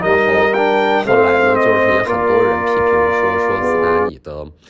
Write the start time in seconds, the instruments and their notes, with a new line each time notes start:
0.00 tuba G3, trombone D#4, horn A#4, trumpet D#5
0.53 trombone D4, trumpet G5
1.04 tuba A3, trombone C4, horn C5, trumpet F5
1.55 trumpet D#5
2.04 tuba A#3, trombone F4, horn A#4, trumpet D5
3.60 tuba B3, horn G#4